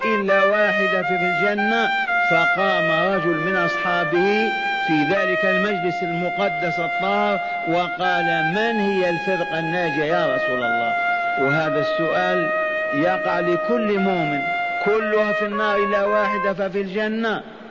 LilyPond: \new Staff \with { instrumentName = "trumpet" } { \time 4/4 \tempo 4 = 116 c''8 d''8 dis''4 f''4 g''4 | f''4 dis''4 d''2 | g''2 dis''4 f''4~ | f''2.~ f''8 g''8~ |
g''8 gis''2. dis''8~ | dis''8 f''2 dis''4.~ | dis''2. f''4~ | f''4 dis''4 cis''4 c''4 | }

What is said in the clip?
إلا واحدة في الجنة فقام رجل من أصحابه في ذلك المجلس المقدس الطاهر وقال من هي الفرقة الناجية يا رسول الله؟ وهذا السؤال يقع لكل مؤمن. كلها في النار إلا واحدة ففي الجنة.